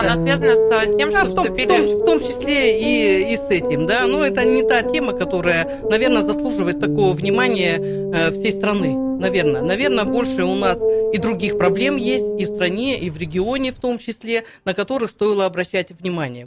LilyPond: \new Staff \with { instrumentName = "tuba" } { \time 4/4 \tempo 4 = 150 e4 a4 gis4 fis4 | gis4 a8 b8 cis'8 a8 d'4 | cis'4 b4 g4 a4 | b4 cis'8 b8 cis'8 a8 d'4~ |
d'4 d4 g2~ | g2 c'4 b8 a8 | b8 g8 c'4. ais8 a4 | ais8 gis8 g4 gis2 | }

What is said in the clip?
она связана с тем, что а в том, вступили... В том, в том числе и, и с этим, да, но это не та тема, которая, наверное, заслуживает такого внимания э, всей страны наверное. Наверное, больше у нас и других проблем есть и в стране, и в регионе в том числе, на которых стоило обращать внимание.